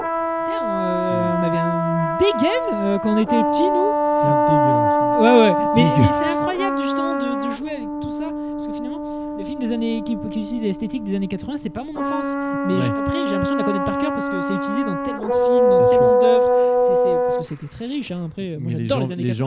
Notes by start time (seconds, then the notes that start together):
0.00 E4
3.25 D4
6.53 C#4
7.59 D4
11.95 C#4
15.26 B3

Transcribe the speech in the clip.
Putain, euh, on avait un dégaine euh, quand on était petits, nous. Bien dégueulasse. hein. Ouais, ouais. Mais, mais c'est incroyable justement de, de jouer avec tout ça. Parce que finalement, le film des années qui, qui utilise l'esthétique des années 80, c'est pas mon enfance. Mais Ouais. après, j'ai l'impression de la connaître par cœur parce que c'est utilisé dans tellement de films, dans Bien tellement d'œuvres. C'est, parce que c'était très riche. hein. Après, moi les j'adore les années les 80.